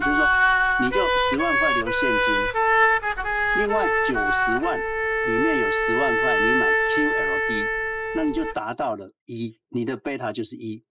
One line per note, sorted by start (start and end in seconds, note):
0.00 0.90 F#4
0.90 1.37 B4
1.38 1.84 C#5
1.85 2.54 B4
2.54 3.00 A4
3.02 3.13 G#4
3.16 3.23 F#4
3.23 3.68 G#4
3.68 4.13 A4
4.13 4.59 F#4
4.62 8.54 A4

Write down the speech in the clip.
就是说，你就十万块留现金，另外九十万 里面有十万块你买 QLD，那你就达到了一，你的贝塔就是一。